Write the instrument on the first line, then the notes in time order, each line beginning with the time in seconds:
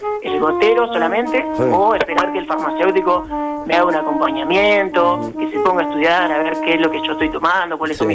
saxophone
0.00 G#4
0.23 F#4
0.43 F4
0.83 A#3
1.22 D#4
2.06 D4
2.45 D#4
3.27 D4
3.68 D#4
4.89 D4
5.32 D#4
5.52 G#4
5.69 D4
6.15 D#4